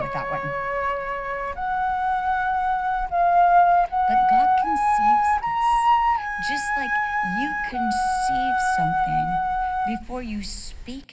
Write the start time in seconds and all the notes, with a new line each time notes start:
0.00 C#5
1.55 F#5
3.10 F5
3.89 F#5
4.62 G#5
5.41 A#5
6.17 G#5
7.71 F#5